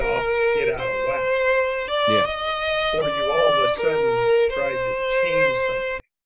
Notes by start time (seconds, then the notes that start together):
0.00 A#4
0.78 C5
1.88 D5
2.25 D#5
3.01 D5
3.77 A#4
4.49 C5